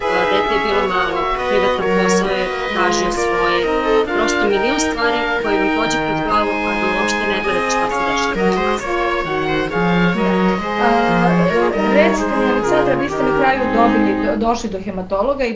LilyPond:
<<
  \new Staff \with { instrumentName = "oboe" } { \time 4/4 \tempo 4 = 133 e''2 fis''8 e''8 dis''4 | cis''4 dis''2 d''4 | dis''4 f''4 g''4 f''4 | g''2 gis''2~ |
gis''4. f''4 dis''4 cis''8~ | cis''8 fis''4 f''4 dis''4.~ | dis''4 cis''4 dis''8 cis''8 c''4 | ais'8 c''16 cis''16 ais'4 gis'2 | }
  \new Staff \with { instrumentName = "viola" } { \time 4/4 b'4 cis''2 b'4 | ais'4 b'2 ais'4~ | ais'8 a'8 ais'2.~ | ais'2 c''2~ |
c''8 dis''4 cis''4 ais'8 c''8 cis''8~ | cis''4 c''8 cis''2 c''8~ | c''4. ais'16 gis'16 ais'4 gis'4~ | gis'4 g'4 dis'2 | }
  \new Staff \with { instrumentName = "saxophone" } { \time 4/4 gis'2 fis'2~ | fis'2 f'2 | dis'4 f'4 dis'4 d'4 | dis'1~ |
dis'8 gis'2 fis'4 f'8~ | f'8 fis'4 gis'4 ais'4 gis'8~ | gis'4. f'8 dis'2 | f'4 dis'8 cis'8 c'2 | }
  \new Staff \with { instrumentName = "cello" } { \time 4/4 e'8 dis'8 cis'8 b8 ais4 b4 | fis4 b8 ais8 gis4 ais4 | c'4 d'4 dis'4 ais4 | dis'4 dis4 gis2~ |
gis8 c'4 cis'4 fis8 gis8 ais8~ | ais8 dis4 f4 fis4 gis8~ | gis8 f4 ais8 g4 gis4 | cis4 dis4 gis,2 | }
>>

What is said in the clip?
Dete je bilo malo, privatan posao je tražio svoje, prosto milion stvari koje vam prođe kroz glavu, a vi uopšte ne gledate šta se dešava oko vas. Da. A, e, recite mi, Aleksandra, vi ste na kraju dobili, do, došli do hematologa i